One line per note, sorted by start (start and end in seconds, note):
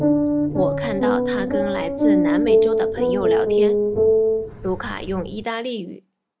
0.00 0.49 D4
0.54 0.99 C#4
0.99 1.48 B3
1.49 1.98 C#4
1.98 2.46 D4
2.46 2.95 A3
2.97 3.21 B3
3.22 3.45 A3
3.45 3.94 G#3
3.95 4.44 A3